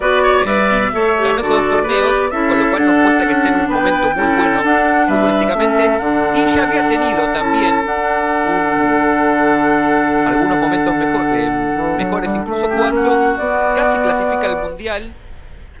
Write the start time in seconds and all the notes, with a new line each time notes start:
0.00 B3 F#4 B4 D5
0.22 C#5
0.44 G3 B4 D5 E5
0.92 A3 A4 C#5
1.17 G4
1.37 D3 F#4 A4 D5
1.82 B3 G4 B4
2.30 C#4 E4 A4 E5
2.76 D4 F#5
3.24 C#4
3.67 B3 B4 G5
4.15 C#4 E4 A4
4.61 D4 F#5
5.06 G3 B4 E5
5.52 A3 C#4 A4
5.98 D3 D4 F#5
6.93 D4
7.38 C#4 E4 A5
7.83 D4 F#5
8.76 D3
11.75 E3
11.97 F#3
12.24 G3
12.45 A3 E5
12.68 C#4 G4
12.89 A#3 F#5
12.95 F#4
13.37 B3 D5